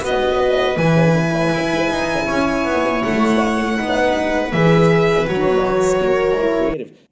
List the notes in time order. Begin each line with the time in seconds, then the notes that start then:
0.00 B3 F#4 B4 D#5
0.77 E3 E4 G#5
1.53 E4
1.90 D#4
2.26 C#4 C#5
2.64 B3
3.02 A3 F#5
3.75 B3 D#4 B4
4.52 E3 G#4 E5
5.26 F#3 F#4 C#5
6.02 A#4
6.37 E4